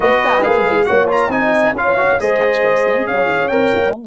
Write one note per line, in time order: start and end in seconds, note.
0.00 0.43 B3
0.00 0.42 F#4
0.00 0.86 B4
0.00 0.43 D#5
0.43 0.64 A#3
0.43 0.85 G#4
0.43 0.84 F5
0.64 0.86 G#3
0.84 1.28 A#3
0.84 1.07 F#4
0.84 1.30 C#5
0.84 1.06 F#5
1.08 1.30 F4
1.08 1.31 A#5
1.28 1.72 C4
1.28 1.75 D#4
1.28 1.75 D#5
1.28 1.74 G#5
1.72 2.16 C#4
1.72 1.96 F4
1.72 2.20 C#5
1.72 2.20 F5
1.96 2.18 F#4
2.19 3.07 G#3
2.19 3.50 G#4
2.19 3.06 C5
2.19 3.06 D#5
3.06 3.51 C#4
3.06 3.93 C#5
3.06 3.48 F5
3.48 3.72 C4
3.48 3.93 A#4
3.48 3.91 G5
3.74 3.93 A#3